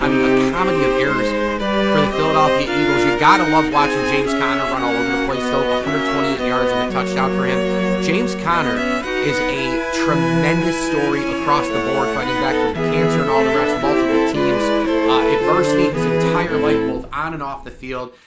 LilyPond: <<
  \new Staff \with { instrumentName = "violin" } { \time 4/4 \tempo 4 = 113 g'4 c''2 d''4 | dis''4 f''4 fis''4 gis''4 | e''4 fis''4 dis''4 e''4 | dis''4 cis''2. |
dis''8 e''8 fis''4 gis''2~ | gis''2 fis''2 | e''2. d''4 | c''8 b'8 c''4 b'4 a'4 | }
  \new Staff \with { instrumentName = "violin" } { \time 4/4 dis'4 g'4 c''4 b'4 | c''4 ais'2 gis'4~ | gis'4 fis'2.~ | fis'1~ |
fis'4 b'2.~ | b'4 cis''2 b'8 a'8 | gis'4 a'4 g'8 a'8 b'4 | a'2 gis'4 e'4 | }
  \new Staff \with { instrumentName = "viola" } { \time 4/4 c'4 dis'2 g'4~ | g'4 f'4 dis'2 | cis'2 b4 cis'4 | b4 ais2. |
b4 fis'8 dis'8 e'2~ | e'2. dis'4 | b4 c'8 d'8 e'4 f'8 e'8~ | e'4 f'8 d'8 b8 c'16 d'16 c'4 | }
  \new Staff \with { instrumentName = "cello" } { \time 4/4 c4 c'4 gis4 g4 | c'4 d'4 dis'4 c'4 | cis'4 ais4 b4 ais4 | b4 fis2. |
b8 cis'8 dis'8 b8 e'4 e4 | e'8 dis'8 cis'8 b8 a4 b4 | e4 a8 b8 c'4 gis4 | a4 d4 e4 a,4 | }
>>